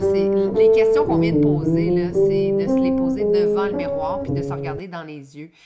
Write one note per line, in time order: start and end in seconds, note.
0.00 0.53 G3
0.53 1.06 A3
1.06 1.31 E3
1.31 1.57 D3
1.62 1.86 E3
1.86 2.12 F3
2.13 2.65 G3
2.65 3.18 C4
3.18 3.71 G#3
3.73 4.26 C#4
4.27 4.80 C#3